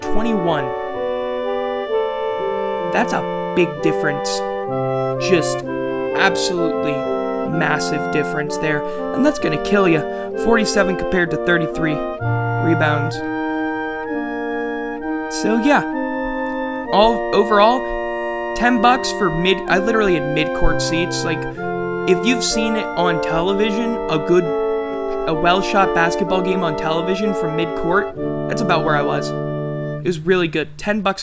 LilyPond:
<<
  \new Staff \with { instrumentName = "clarinet" } { \time 4/4 \tempo 4 = 64 d''1~ | d''4 e''8 d''8 c''4 e''4 | f''4 d''2 c''4 | d''8 dis''8 f''4 g''4 gis''4 |
g''4 a''4 ais''2~ | ais''4 g''2 f''4~ | f''4 e''2 d''4 | e''2 d''2 | }
  \new Staff \with { instrumentName = "horn" } { \time 4/4 a'4 b'4 c''2 | b'4 c''4 g'4 c''8 ais'8 | a'2 g'4. f'8~ | f'4 ais'2.~ |
ais'4 c''4 d''2~ | d''4 c''4. ais'8 a'4 | d''8 c''8 ais'4 a'8 g'8 f'4 | ais'4 a'8 g'8 fis'2 | }
  \new Staff \with { instrumentName = "saxophone" } { \time 4/4 fis'4. g'8 a'2 | g'4. f'8 e'8 d'8 c'4~ | c'4 d'8 c'8 ais4 c'4 | ais8 c'8 d'4 dis'4 ais4 |
dis'2 f'2~ | f'2 e'4 f'4 | d'2 cis'4 d'4~ | d'4 cis'4 a2 | }
  \new Staff \with { instrumentName = "tuba" } { \time 4/4 d'8 cis'8 b4 a8 g8 f4 | g4 c4 c'8 ais8 a8 g8 | f4 fis4 g4 a4 | ais4 ais,4 dis'4 d'4 |
dis'4 c'4 ais2 | g4 c'4 c4 f4 | ais8 a8 g4 a4 ais8 a8 | g4 a4 d2 | }
>>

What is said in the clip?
21. That's a big difference. Just absolutely massive difference there. And that's going to kill you. 47 compared to 33 rebounds. So yeah. All overall 10 bucks for mid I literally had mid-court seats. Like if you've seen it on television, a good a well-shot basketball game on television from mid-court, that's about where I was. It was really good. 10 bucks